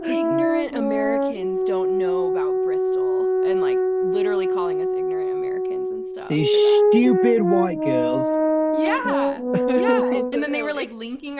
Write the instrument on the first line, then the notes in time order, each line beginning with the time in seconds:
horn
0.00 E4
0.69 C#4
1.35 F#4
6.37 G#4
7.02 F#4
7.35 F4
7.68 D#4
9.02 C#4
9.36 B3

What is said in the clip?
these ignorant Americans don't know about Bristol and like literally calling us ignorant Americans and stuff. These stupid white girls. Yeah. Yeah. And, and then they were like linking